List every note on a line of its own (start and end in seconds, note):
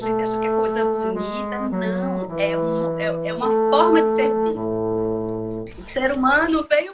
0.00 1.13 A3
1.13 1.70 G#3
1.70 2.27 F#3
2.27 3.40 E3
3.40 4.53 A3
4.53 5.66 A2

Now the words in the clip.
gente acha que é coisa bonita, não, é, um, é, é uma forma de servir. O ser humano veio